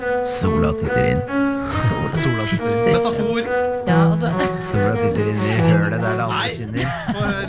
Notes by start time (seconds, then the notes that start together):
0.00 B3
0.42 A3
0.87 B3
1.27 C#4
1.71 D#4
2.16 E4
2.59 A#3
3.45 B3
3.87 E3
4.31 F#3
4.73 B3
4.93 A#3
5.16 G#3
5.36 F#3
5.57 E3
6.00 F#3